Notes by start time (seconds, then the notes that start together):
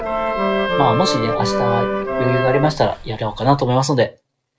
0.00 A3 A4 C5 E5
0.35 G3 G4
0.68 F3 A4 D5
1.04 D3
1.35 G3 G4 B4
2.05 C3 C5 E5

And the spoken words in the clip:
まあ、もしね、明日余裕がありましたらやろうかなと思いますので、